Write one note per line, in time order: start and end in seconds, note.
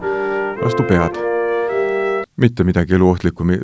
0.00 0.55 G3
0.00 0.55 D4
0.00 0.56 G4
0.00 0.56 A#4
0.55 1.11 A3
0.55 1.11 C4
0.55 1.66 F4
0.55 1.12 C5
1.12 2.24 A#3
1.12 1.69 A#3
1.12 1.68 D5
1.66 2.24 G3
1.66 2.22 G4
1.66 2.24 E5